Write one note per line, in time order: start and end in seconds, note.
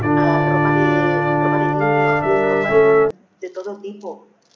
0.00 2.21 D3
0.00 2.67 D4
0.00 1.76 F4
0.00 1.78 D5
1.78 2.22 A4
1.78 2.21 F5
2.21 2.68 G3
2.21 2.67 A#4
2.21 3.10 E5
2.67 3.11 A3
2.67 3.11 C#4
2.67 3.11 A4